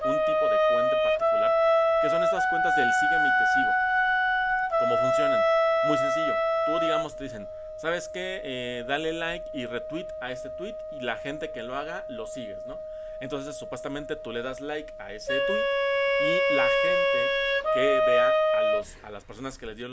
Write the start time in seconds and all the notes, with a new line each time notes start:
0.00 D#5
1.19 E5
2.35 F#5
4.70 E5
7.04 D#5
15.27 C#5
17.64 D#5